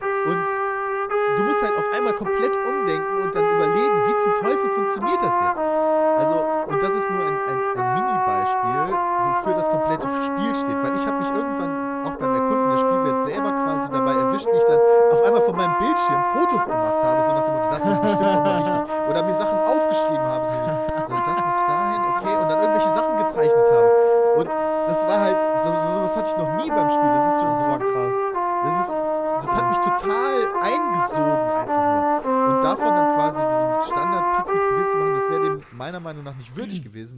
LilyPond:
\new Staff \with { instrumentName = "trombone" } { \time 4/4 \tempo 4 = 54 g'4 gis'4 g'4 gis'4 | g'8 f'8 dis'4 g'4 fis'4 | f'8 dis'8 cis'2 c'4 | cis'8 c'8 ais4 f'4 dis'4 |
d'4 dis'2 f'4 | dis'4 ais4 dis'2 | d'4 g'8 f'8 dis'8 f'8 g'8 f'8 | dis'8 d'8 c'8 d'8 dis'8 f'8 g'4 | }